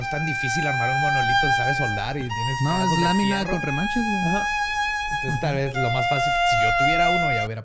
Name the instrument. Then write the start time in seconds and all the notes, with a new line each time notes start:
violin
0.00 G5
2.29 A#5
3.46 G#5
5.73 F5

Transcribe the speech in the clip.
es tan difícil armar un monolito, se sabe soldar y tienes No, es de lámina con remaches, güey. Ajá. Entonces tal vez lo más fácil, si yo tuviera uno, ya hubiera